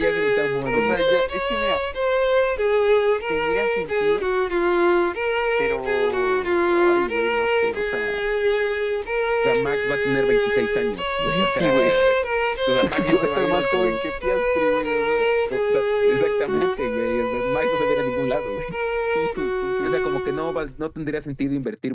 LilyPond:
\new Staff \with { instrumentName = "violin" } { \time 4/4 \tempo 4 = 93 gis'4 ais'8 c''8 cis''4 c''4 | gis'4 ais'4 gis'8 fis'8 f'4 | ais'4 gis'8 fis'8 f'4 ais'4 | gis'2 ais'4 gis'4~ |
gis'4 cis''4 c''4 ais'8 c''8 | cis''2 b'4 ais'4 | gis'4. fis'8 b'2~ | b'4 ais'4 fis'2 | }